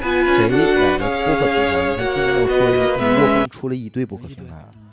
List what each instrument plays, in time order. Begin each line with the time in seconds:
0.00 cello B3, viola F4, violin B4 G#5
0.26 cello C#4
0.48 cello D4, viola F#4, violin A4 F#5
0.75 violin B4
0.98 cello C#4, viola G#4, violin C#5 F5
1.97 cello A#3, viola F#4, violin F#5
2.47 cello B3, violin B4 D#5
2.75 cello A#3
2.97 cello G#3, viola B3, violin E5
3.23 viola C#4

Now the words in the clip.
谁哪个播客平台，你看今年又出了一一窝蜂，出了一堆播客平台，